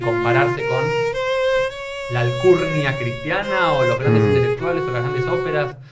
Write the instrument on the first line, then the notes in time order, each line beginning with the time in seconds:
violin
0.01 F4
0.58 A#4
1.13 C5
1.70 C#5
3.42 C5
4.00 G#4
4.59 F#4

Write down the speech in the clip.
compararse con la alcurnia cristiana o los grandes Mm. intelectuales o las grandes óperas